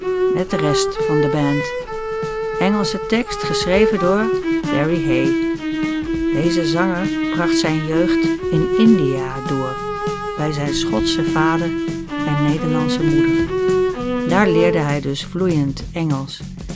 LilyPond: \new Staff \with { instrumentName = "viola" } { \time 4/4 \tempo 4 = 129 fis'4 g'4 a'4 b'4 | a'2. gis'4 | a'8 g'8 fis'8 e'8 d'8 e'4. | dis'4 e'2 dis'4 |
e'8 dis'8 e'4 fis'2 | gis'2. e'4~ | e'2 d'4 b4 | e'4 fis'4 b4 a4 | }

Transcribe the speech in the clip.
met de rest van de band. Engelse tekst geschreven door Barry Hay. Deze zanger bracht zijn jeugd in India door, bij zijn Schotse vader en Nederlandse moeder. Daar leerde hij dus vloeiend Engels.